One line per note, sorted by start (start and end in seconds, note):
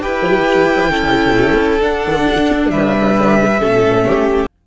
0.00 0.90 E4
0.00 0.90 G4
0.00 0.90 B4
0.00 1.81 G5
0.90 1.80 C#4
0.90 1.79 E4
0.90 2.69 A4
1.79 3.59 D4
1.79 2.71 D4
1.79 2.70 F#5
2.70 3.61 G3
2.70 3.60 B4
2.70 4.47 E5
3.60 4.47 A3
3.60 4.47 C#4
3.60 4.04 A4
4.06 4.47 G4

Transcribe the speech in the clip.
Olumsuzluklara şahit oluyoruz. Ama bir ekiple beraber devam ettiğimiz zaman